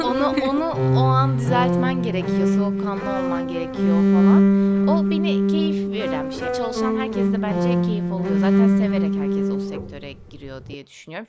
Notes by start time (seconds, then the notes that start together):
0.00 C4
0.73 C3
1.47 F3
2.24 G3
3.00 C4
3.74 G3
5.98 C4
6.40 B3
6.74 A3
7.12 G3
7.49 F3
8.24 G3